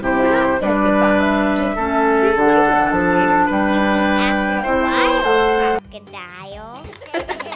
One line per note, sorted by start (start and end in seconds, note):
0.00 0.58 C3
0.00 0.58 E4
0.00 0.60 G4
0.00 0.61 C5
0.60 1.76 G3
0.60 1.77 D4
0.60 1.75 B4
0.60 1.19 D5
1.19 2.34 E5
1.75 2.34 A3
1.75 2.34 C#4
1.75 3.46 A4
2.34 2.91 D3
2.34 4.64 D4
2.34 2.90 F#5
2.90 3.48 F3
2.90 3.48 A5
3.46 4.65 G3
3.46 4.61 B4
3.46 5.23 G5
4.62 4.93 C4
4.62 5.22 E4
4.62 5.77 C5
4.93 5.22 B3
5.23 5.79 A3
5.23 5.79 A4
5.23 5.79 F#5